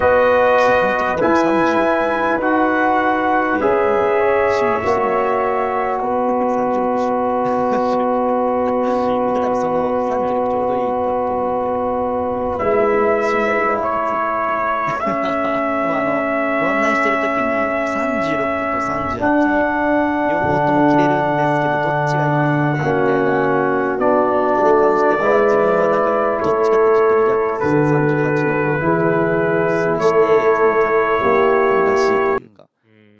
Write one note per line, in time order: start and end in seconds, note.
0.00 1.18 B3
0.00 1.18 F#4
0.00 4.19 B4
0.00 1.19 D#5
1.20 2.40 E4
1.20 2.38 E4
1.20 2.40 G#5
2.38 3.58 D#4
2.38 3.60 F#4
2.38 3.60 F#5
3.60 4.81 C#4
3.60 4.80 G#4
3.60 6.00 E5
4.19 5.99 C#5
4.81 6.01 A#3
4.81 12.60 F#4
6.00 12.60 B3
6.00 13.81 B4
6.00 12.58 D#5
12.58 13.80 G#3
12.58 15.00 E4
12.58 13.78 E5
13.80 19.20 A3
13.80 22.82 A4
13.80 14.99 C#5
14.99 19.17 C#4
14.99 19.19 E5
19.17 22.77 D4
19.17 20.40 D4
19.17 23.99 F#5
20.42 22.80 D3
22.80 23.98 A#3
22.80 23.98 C#4
22.80 25.21 F#4
23.98 24.58 B3
23.98 25.18 D4
23.98 26.39 D5
24.61 25.18 A3
25.18 26.38 G#3
25.18 27.61 E4
25.18 26.41 B4
26.39 27.62 A3
26.39 28.81 A4
26.39 27.59 C#5
27.59 28.80 D3
27.59 28.79 F#4
27.59 29.98 B4
28.79 29.98 E3
28.79 32.38 E4
28.79 30.01 G#4
29.98 31.18 A3
29.98 31.21 A4
29.98 32.38 C#5
31.21 32.38 A#3
31.21 32.38 G4